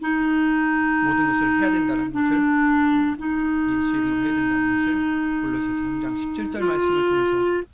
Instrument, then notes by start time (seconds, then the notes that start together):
clarinet
0.00 D#4
2.11 D4
3.17 D#4
6.57 F4